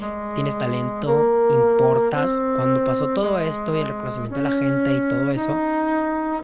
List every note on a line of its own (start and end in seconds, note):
0.00 1.06 G#3
1.06 2.12 A#3
2.12 3.19 C4
3.21 4.28 G#3
4.29 5.35 C#4
5.35 6.42 D#4